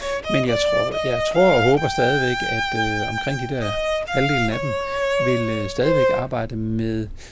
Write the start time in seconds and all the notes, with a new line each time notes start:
0.00 C#5
0.24 D#5
0.47 D5
0.91 D#5
1.34 F5
1.76 G5
3.60 D#5
4.07 F5
4.50 C#5
5.82 C5